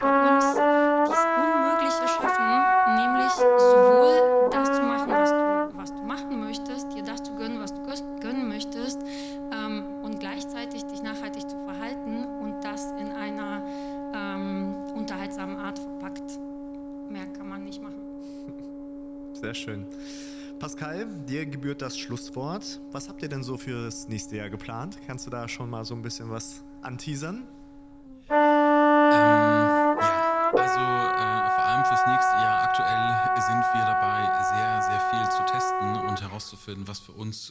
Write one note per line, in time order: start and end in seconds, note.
0.01 0.56 C#4
0.56 1.10 D4
1.10 2.23 E4
2.25 3.37 F#4
3.37 4.50 B3
4.53 5.09 C#4
5.11 5.67 D4
5.67 28.30 C#4
28.30 29.97 D4
29.97 30.54 E4
30.57 36.23 F#4